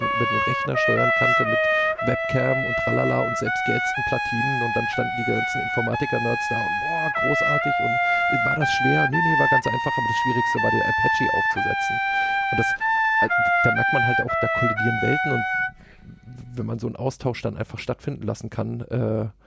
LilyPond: \new Staff \with { instrumentName = "trumpet" } { \time 4/4 \tempo 4 = 122 cis''4. dis''8 e''4 dis''4 | e''2. fis''4 | gis''2 fis''2 | gis''2~ gis''8 e''4 f''8~ |
f''4. g''4 a''4 ais''8~ | ais''4. a''2 g''8~ | g''2 a''4 f''4 | g''4 e''4 fis''2 | }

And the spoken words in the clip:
man über den Rechner steuern kannte, mit Webcam und tralala und selbst geätzten Platinen und dann standen die ganzen Informatiker-Nerds da und boah, großartig und war das schwer? Nee, nee, war ganz einfach, aber das Schwierigste war, den Apache aufzusetzen. Und das, äh, da merkt man halt auch, da kollidieren Welten und wenn man so einen Austausch dann einfach stattfinden lassen kann, äh,